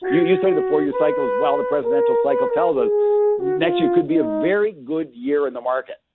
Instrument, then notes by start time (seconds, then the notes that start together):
horn
0.01 F#4
0.91 B4
1.83 A#4
2.27 B4
2.49 A#4
2.74 G#4
3.39 F#4
3.60 F4
4.07 D#4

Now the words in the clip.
You you say the four year cycle as well. The presidential cycle tells us next year could be a very good year in the market.